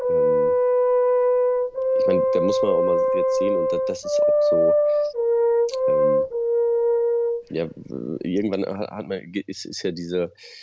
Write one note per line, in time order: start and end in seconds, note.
0.00 1.71 B4
1.74 4.02 C5
4.03 5.14 D5
5.14 5.70 A#4
5.70 6.28 C5
6.30 7.44 A#4